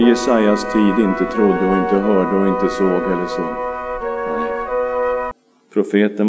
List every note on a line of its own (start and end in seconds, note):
0.00 0.66 B2
0.00 5.31 F#4
0.00 1.32 B4
0.00 1.01 D#5
0.69 1.35 B3
1.01 1.34 E5
1.32 2.01 A#3
1.32 1.99 C#5
1.32 2.00 F#5
2.00 3.99 B3
2.00 4.00 B4
2.00 3.99 D#5
3.99 4.66 A#3
3.99 4.65 C#5
3.99 4.68 C#5
4.65 5.31 B3
4.65 5.31 B4
4.65 5.31 D#5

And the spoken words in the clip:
i Jesajas tid inte trodde och inte hörde och inte såg eller så? Nej. Profeten